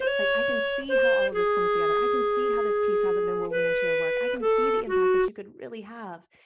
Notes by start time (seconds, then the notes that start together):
0.00 C#5
0.88 C5
1.32 G#4
3.50 B4
4.40 A4
4.86 F#4